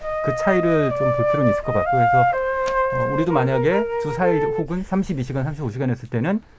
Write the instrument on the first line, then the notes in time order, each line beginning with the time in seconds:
flute
0.00 D#5
0.90 D5
1.63 D#5
1.86 F5
2.32 C5
3.28 A#4
4.21 A4